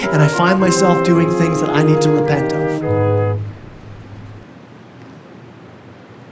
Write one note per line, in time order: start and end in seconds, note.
0.00 0.56 C#4
0.00 0.31 E4
0.00 0.30 G4
0.00 0.58 A#4
0.31 0.59 F4
0.58 1.14 E3
0.58 1.72 C4
0.58 1.15 G4
0.58 1.14 C5
1.14 1.43 F3
1.14 2.27 F4
1.14 2.24 G#4
1.43 1.71 D#3
1.71 2.27 D3
1.71 2.81 A#3
2.24 2.86 D#3
2.24 3.40 D#4
2.24 2.80 G4
2.81 3.37 B3
2.81 3.37 G#4
2.87 3.43 G#2